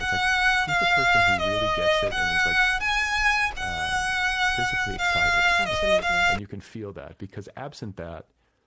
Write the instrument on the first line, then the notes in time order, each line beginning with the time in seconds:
violin
0.00 F#5
0.68 F5
1.38 D#5
2.11 F#5
2.80 G#5
3.56 F#5
4.98 F5
5.65 D#5
6.01 F5